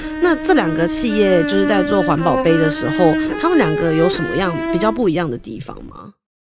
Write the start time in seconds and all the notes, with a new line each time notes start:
0.00 D#4
1.07 D4
2.18 C4
2.46 D4
2.73 D#4
3.32 G#4
3.85 G4
4.15 F4
4.42 E4